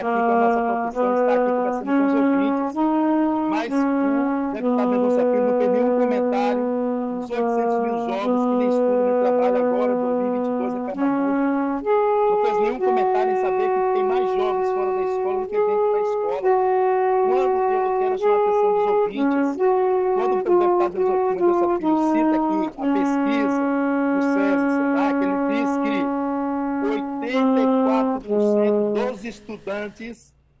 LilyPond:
\new Staff \with { instrumentName = "saxophone" } { \time 4/4 \tempo 4 = 66 ais4 b4 cis'4 dis'4 | cis'4 b2. | ais4 b2. | cis'4 gis'4 fis'2~ |
fis'4 gis'4 fis'2 | gis'4 cis'8 fis'4 f'8 fis'8 f'8 | dis'4 cis'2.~ | cis'2 c'4 gis4 | }